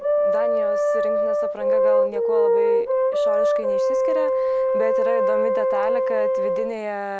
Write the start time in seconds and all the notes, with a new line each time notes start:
0.00 D5
1.58 C5
2.12 A#4
2.86 C5
3.12 D5
3.63 C5